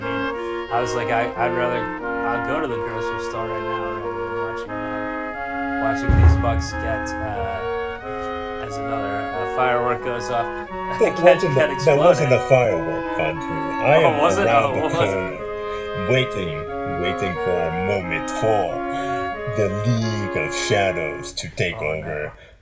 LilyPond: <<
  \new Staff \with { instrumentName = "flute" } { \time 4/4 \tempo 4 = 90 cis''4 c''2 ais'4 | cis''4 c''4 cis''4 dis''4 | f''4 cis''4 gis''4 fis''4~ | fis''4 f''4 fis''4 gis''4 |
ais''8 gis''8 ais''4 fis''4 gis''4 | a''4 gis''8 fis''8 e''4 dis''4~ | dis''4 f''4 fis''4 gis''4 | f''4 dis''4 cis''2 | }
  \new Staff \with { instrumentName = "oboe" } { \time 4/4 c''8 ais'4. a'4 f'4 | ais'4 c''4 ais'4 gis'4~ | gis'2. cis''4 | dis''4 cis''2 b'4 |
cis''2 dis''4 b'4 | cis''4 dis''4 gis'8 ais'8 c''4~ | c''4 cis''2 dis''4 | cis''4. c''8 gis'2 | }
  \new Staff \with { instrumentName = "clarinet" } { \time 4/4 cis'8 f'8 fis'8 c'8 f'8 dis'8 cis'4 | f'2. dis'4 | cis'2 dis'4 ais'4 | gis'2 fis'4. f'8 |
fis'2. e'4~ | e'4 dis'4 e'8 fis'8 gis'4~ | gis'2 ais'4 dis'4 | f'8 fis'8 gis'4 f'2 | }
  \new Staff \with { instrumentName = "bassoon" } { \time 4/4 ais4 dis4 f4 ais,4 | ais4 a4 ais4 c'4 | cis'2 c'4 ais4 | c'4 cis'4 ais4 gis4 |
fis2 b4 e'8 dis'8 | cis'4 c'4 cis'4 gis4~ | gis4 cis'8 c'8 ais4 c'4 | cis'4 gis4 cis2 | }
>>